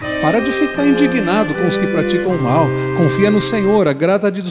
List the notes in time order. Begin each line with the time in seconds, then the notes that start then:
0.01 C4 D#4 D5 D#5
0.36 G4 C5
0.74 F3 G#4 D5
1.15 D4
1.52 G3 G4 B4
1.90 F4
2.27 C3 D#4 G4 C5